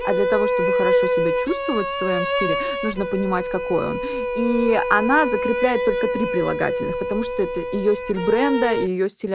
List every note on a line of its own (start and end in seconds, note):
0.00 1.46 B4
1.46 2.95 C#5
2.95 8.13 B4
8.14 8.87 A#4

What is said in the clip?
А для того, чтобы хорошо себя чувствовать в своем стиле, нужно понимать, какой он. И она закрепляет только три прилагательных, потому что это ее стиль бренда и ее стиль